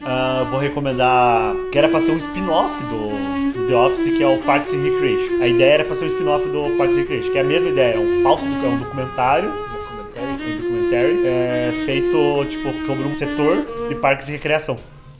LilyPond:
\new Staff \with { instrumentName = "viola" } { \time 4/4 \tempo 4 = 136 d'2 fis'2 | e'4 d'2 cis'4 | fis'4 e'4 d'8 fis'4. | f'4 fis'2 f'4 |
fis'2 f'4 cis'4 | gis'2. cis'8 dis'8 | f'2 dis'4 f'4 | dis'2 d'4 ais4 | }